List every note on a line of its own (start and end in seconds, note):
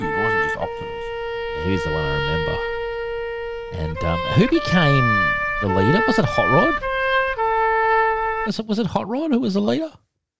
0.00 0.57 A4
0.60 3.95 A#4
3.95 4.51 C5
4.53 5.66 D5
5.66 6.23 A4
6.24 6.80 D5
6.81 7.37 C5
7.37 8.50 A4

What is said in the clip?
It wasn't just Optimus. Yeah, he was the one I remember. And um, who became the leader? Was it Hot Rod? Was it was it Hot Rod who was the leader?